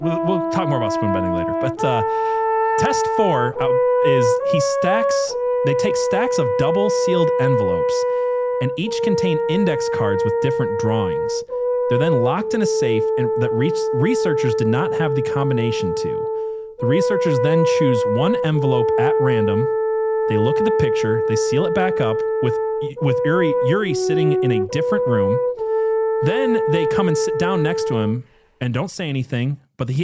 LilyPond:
\new Staff \with { instrumentName = "horn" } { \time 4/4 \tempo 4 = 68 e'2 a'2 | b'4 cis''4 b'2~ | b'2 ais'2~ | ais'4 b'4 a'2~ |
a'2. b'4~ | b'4 a'2.~ | a'2 b'4 fis'4 | b'4 a'2. | }